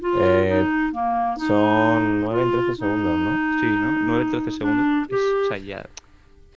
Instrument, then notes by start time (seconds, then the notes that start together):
clarinet
0.00 F4
0.46 D#4
0.92 A#3
1.36 D#4
2.30 F4
2.78 D#4
4.59 D4
5.08 G4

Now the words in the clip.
Eh, son 9 en 13 segundos, ¿no? Sí, ¿no? 9 en 13 segundos es, o sea, ya